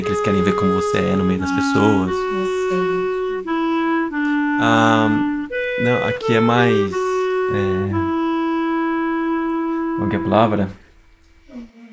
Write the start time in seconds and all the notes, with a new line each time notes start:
0.00 G#4
1.38 C#4
2.05 F#4
3.44 E4
4.10 D4
5.50 B4
6.20 A4
6.55 G4
6.89 F#4
7.89 E4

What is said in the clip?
Que eles querem ver como você é no meio das pessoas. Não sei. Um, não, aqui é mais. É... Qual que é a palavra?